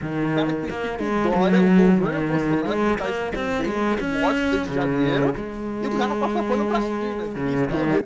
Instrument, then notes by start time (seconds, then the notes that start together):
cello
0.02 D#3
0.69 A#3
0.99 G#3
1.35 F#3
2.01 D#3
2.65 G#3
2.98 A#3
3.35 C4
3.64 G#3
4.00 C#4
4.68 C#3
5.36 G#3
7.35 C#3
7.69 D#3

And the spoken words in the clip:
O cara critica o Dória, o governo Bolsonaro, por estar escondendo mortes desde janeiro. E o cara passa pano pra China, que escondeu